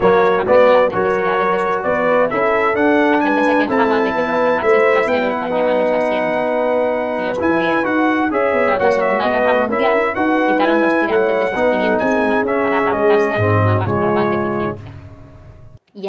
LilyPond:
<<
  \new Staff \with { instrumentName = "trumpet" } { \time 4/4 \tempo 4 = 130 cis''4 d''4 cis''2 | d''4 e''4 fis''4 gis''4 | a''2 e''4 g''8 fis''8~ | fis''1 |
gis''4 fis''4 e''4 fis''8 e''8 | dis''4 e''4 fis''4 gis''4 | fis''2 gis''4 e''4 | dis''2 cis''2 | }
  \new Staff \with { instrumentName = "horn" } { \time 4/4 fis'2 ais'2 | b'4 a'2 b'4 | a'4 b'4 c''4 b'4~ | b'1~ |
b'2 cis''2 | b'4 ais'4 b'2 | cis''4 b'8 a'8 gis'2~ | gis'4. fis'8 f'2 | }
  \new Staff \with { instrumentName = "trombone" } { \time 4/4 ais4 b4 fis'2~ | fis'4 e'4 d'2 | e'1 | dis'1 |
e'4 fis'4 gis'4 fis'4~ | fis'4 e'4 fis'4 e'4~ | e'4 dis'2 cis'4~ | cis'4 c'4 gis2 | }
  \new Staff \with { instrumentName = "tuba" } { \time 4/4 fis4 b4 fis2 | b4 cis'4 d'2 | c'4 b4 a4 b4~ | b1 |
e'4 dis'4 cis'8 b8 ais4 | b4 cis'4 dis'4 e'4 | a4 b4 c'4 cis'4 | gis4 gis,4 cis2 | }
>>